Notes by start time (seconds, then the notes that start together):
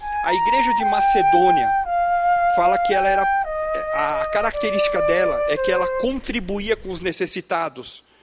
0.00 G#5
0.26 A#5
0.79 G5
1.84 F5
2.91 G5
3.44 D#5
4.52 D5
5.55 C5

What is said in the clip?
A igreja de Macedônia fala que ela era a característica dela é que ela contribuía com os necessitados,